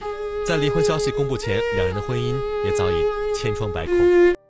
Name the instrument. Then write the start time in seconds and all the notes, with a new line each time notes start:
viola
0.01 G#4
1.43 A#4
1.91 G#4
3.86 F4